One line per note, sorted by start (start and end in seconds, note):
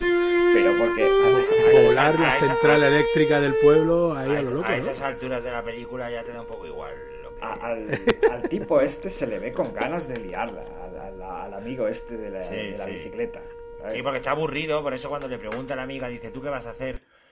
0.00 0.98 F4
0.98 1.48 G4
1.48 1.97 A4
1.98 3.43 A#4
3.43 3.92 A4
3.92 16.95 A#4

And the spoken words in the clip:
pero porque Volar la central a- eléctrica del pueblo ahí a, a, lo es- loco, a ¿no? esas alturas de la película ya te da un poco igual lo que... al, al tipo este se le ve con ganas de liarla al, amigo este de la, Sí, de la sí. bicicleta. Sí, porque está aburrido, por eso cuando le pregunta a la amiga, dice, ¿tú qué vas a hacer